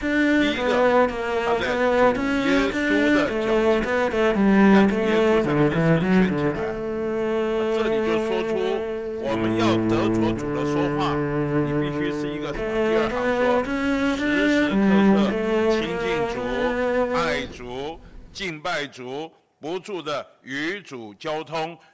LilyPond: \new Staff \with { instrumentName = "cello" } { \time 4/4 \tempo 4 = 110 d'4 b4 ais4 b4 | cis'4 d'4 a4 b8 a8 | g4 a4 d8 e8 fis8 d8 | a1~ |
a4 a,2 d4~ | d2. a4 | b4 cis'4 d'4 g4 | a4 ais4 b2 | }